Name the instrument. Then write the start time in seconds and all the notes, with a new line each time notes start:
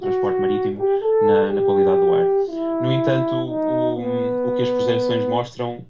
horn
0.01 F#4
0.78 G4
1.01 A4
1.48 G4
2.47 E4
3.46 D#4
3.95 B3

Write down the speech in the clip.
transporte marítimo na, na qualidade do ar. No entanto, o, o que as projeções mostram